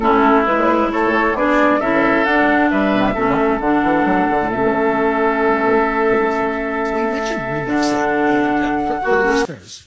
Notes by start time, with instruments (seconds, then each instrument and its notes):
0.00 bassoon A3, clarinet C#4, oboe E4, flute A4
0.45 bassoon G#3, clarinet E4, flute B4
0.92 bassoon A3, oboe A4, flute C#5
1.34 bassoon B3, clarinet D4, oboe G#4, flute D5
1.80 bassoon C#4, clarinet E4, oboe A4, flute E5
2.24 bassoon D4, clarinet D4, flute F#5
2.70 bassoon G3, oboe B4, flute E5
3.14 bassoon A3, clarinet C#4, oboe A4
3.60 bassoon D3, clarinet D4, flute F#5
3.82 bassoon E3
4.04 bassoon F#3
4.30 bassoon D3
4.50 bassoon A3, clarinet C#4, flute E5
7.65 bassoon D3, clarinet D4, flute F#5
9.01 bassoon A#3, oboe F#4, clarinet F#4
9.22 clarinet C#4